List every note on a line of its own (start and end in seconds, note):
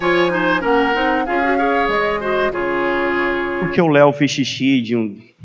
0.00 0.63 F3
0.00 0.29 F4
0.00 0.31 C#5
0.00 0.62 G#5
0.29 0.60 D#4
0.29 0.60 C5
0.60 0.95 A#3
0.60 0.91 C#4
0.60 1.24 A#4
0.60 1.25 F#5
0.94 1.26 C4
0.94 1.25 D#4
1.25 1.88 C#4
1.25 1.42 F4
1.25 1.57 G#4
1.25 1.88 F5
1.43 1.57 F#4
1.57 2.20 G#4
1.57 2.20 C#5
1.88 2.51 G#3
1.88 2.52 D#5
2.20 2.51 F#4
2.20 2.52 C5
2.51 3.77 C#3
2.51 3.77 F4
2.51 3.78 G#4
2.51 3.78 C#5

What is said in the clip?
Porque o Léo fez xixi de um.